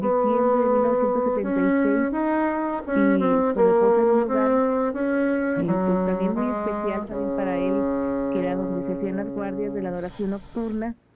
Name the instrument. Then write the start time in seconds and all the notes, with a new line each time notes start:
bassoon
0.00 B3
1.42 C#4
2.11 D#4
2.86 C#4
3.19 C4
3.56 A#3
4.27 C4
4.93 C#4
5.67 F#3
6.34 G#3
7.10 C#3